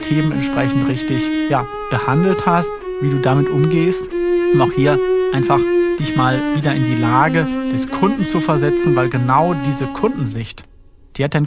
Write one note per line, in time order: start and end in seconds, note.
0.00 0.31 D#4
0.31 0.94 C#4
0.94 1.54 D#4
1.54 2.80 G#4
2.81 4.07 F#4
4.11 4.71 F4
4.71 5.34 F#4
5.35 5.99 F4
6.00 6.29 D#4
6.29 6.60 D4
6.62 7.23 D#4
7.23 7.86 C4
7.88 8.18 C#4
8.18 8.50 D#4
8.52 9.11 F4
9.11 10.38 C#4